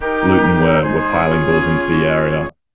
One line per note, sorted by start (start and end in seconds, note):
0.00 0.82 D#3
0.00 1.26 D#4
0.00 0.82 G4
0.00 0.81 A#4
0.81 1.26 G#3
0.81 2.49 G#4
0.81 1.23 C5
1.25 2.49 C#3
1.25 2.49 F4
1.25 2.49 C#5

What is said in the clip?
Luton were were piling balls into the area